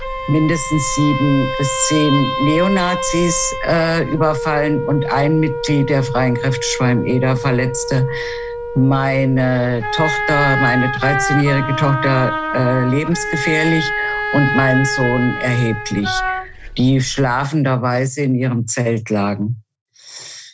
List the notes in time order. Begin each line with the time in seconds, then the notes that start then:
0.00 C5
4.16 A#4
9.80 G#4
11.00 G4
11.44 D#4
13.11 G#4
16.03 F#4